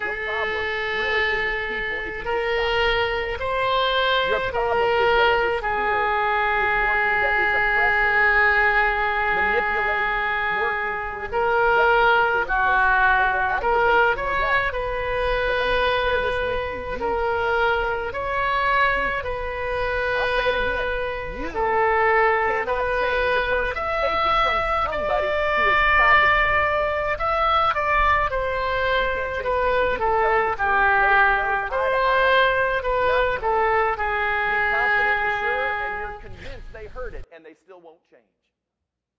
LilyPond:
\new Staff \with { instrumentName = "oboe" } { \time 4/4 \tempo 4 = 53 a'2 ais'4 c''4 | ais'4 gis'2.~ | gis'2 ais'4 fis'4 | ais'8 cis''8 b'2 ais'4 |
cis''4 b'2 a'4 | b'4 e''4 d''2 | e''8 d''8 c''4 b'8 a'8 g'4 | c''4 b'8 a'8 gis'2 | }